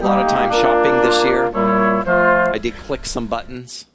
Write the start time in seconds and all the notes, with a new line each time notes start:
0.00 G3 A#3 D#4 G4
0.24 G#3
0.47 A#3 D4 F4
1.52 A#2 G3 E4 C#5
2.04 F3 A3 F4 C5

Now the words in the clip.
lot of time shopping this year. I did click some buttons